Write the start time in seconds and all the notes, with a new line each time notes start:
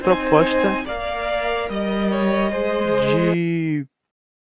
0.00 C4 D#4 C5 G#5
0.85 A#3 A#4 D5 F5
1.69 G3 D#5
2.10 C#5
2.51 G#3 G#4 C5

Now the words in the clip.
proposta de